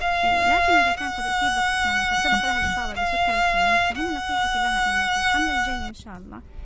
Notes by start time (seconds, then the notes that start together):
0.00 F5
0.97 F#5
2.96 F5
3.94 F#5